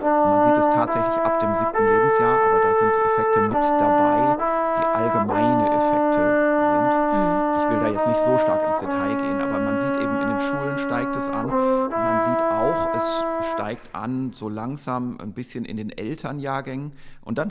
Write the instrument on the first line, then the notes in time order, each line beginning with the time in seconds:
trombone
0.00 D4
0.86 E4
1.74 A4
3.52 D4
4.38 E4
5.31 D4
7.94 D#4
8.82 C#4
11.50 C4
11.90 E4